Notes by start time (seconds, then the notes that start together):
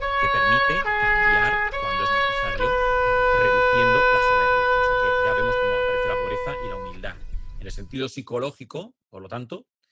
0.00 C#5
0.84 G#4
1.72 C#5
2.58 B4